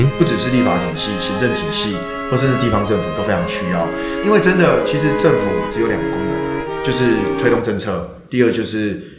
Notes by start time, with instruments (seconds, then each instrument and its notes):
0.00 cello G#3, viola G#4, violin C5 D#5
0.47 cello A#3
0.94 cello C4, violin D#5 G#5
1.43 cello G#3
1.90 cello C#4, violin C#5 E5
2.82 cello G#3, violin C5 D#5
3.36 violin C#5
3.78 cello C#4, viola E4, violin G#4
4.77 cello G#3, viola D#4, violin B4
5.71 cello C#3, viola E4, violin A#4
6.64 cello D#3, viola D#4, violin G4
7.15 viola C#4